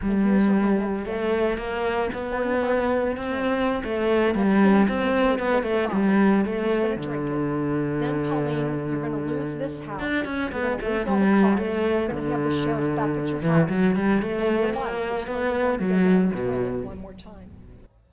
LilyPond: \new Staff \with { instrumentName = "cello" } { \time 4/4 \tempo 4 = 114 g2 a4 ais4 | b2 c'4~ c'16 a8.~ | a16 g4 c'4 b8 a8 g8.~ | g16 a4 d2~ d8.~ |
d2. d'8 cis'8 | b8 a8 g4 a4 d4~ | d4. e8 fis8 g8 a4 | ais4 b4 fis4 b,4 | }